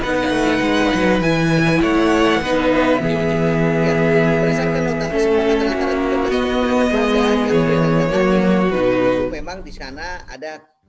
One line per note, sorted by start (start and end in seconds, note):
0.00 0.30 B3
0.00 1.22 D#4
0.00 1.80 B4
0.00 1.21 F#5
0.30 0.60 A3
0.61 0.91 G#3
0.94 1.20 F#3
1.20 1.80 E3
1.20 2.42 E4
1.20 1.81 G#5
1.81 2.41 A3
1.81 2.41 C#5
1.81 2.71 F#5
2.41 2.99 B3
2.41 2.99 D#4
2.41 3.01 B4
2.71 6.30 E5
2.99 5.09 E3
2.99 5.09 B3
2.99 5.12 G#4
5.10 5.71 A3
5.10 6.29 C#4
5.10 5.69 A4
5.69 6.31 A#3
5.69 6.89 F#4
6.29 8.09 B3
6.29 6.90 B3
6.29 7.50 D#5
6.90 7.50 G#3
6.90 8.10 G#4
7.51 8.11 E3
7.51 8.71 C#5
8.09 8.72 F#3
8.09 8.69 A#3
8.09 9.30 F#4
8.71 9.32 B2
8.71 9.33 D#4
8.71 9.31 B4